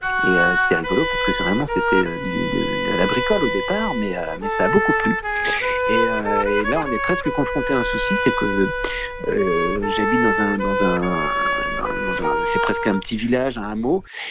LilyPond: \new Staff \with { instrumentName = "oboe" } { \time 4/4 \tempo 4 = 147 fis'2 b'2 | ais'4 b'2.~ | b'2~ b'8. a'4~ a'16~ | a'8. gis'4 b'4. a'8 b'16~ |
b'16 cis''16 gis'16 cis''4 b'2~ b'16~ | b'2. cis''4 | a'2 b'4 cis''4~ | cis''4 b'4 ais'2 | }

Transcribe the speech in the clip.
Et c'était rigolo parce que c'est vraiment c'était de, la bricole au départ, mais, mais ça a beaucoup plu. Et, et, là, on est presque confronté à un souci, c'est que j'habite dans un, dans un c'est presque un petit village, un hameau,